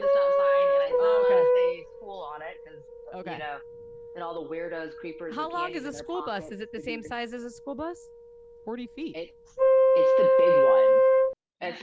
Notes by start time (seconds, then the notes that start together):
0.00 C#5
0.90 B4
1.76 A#4
9.57 C5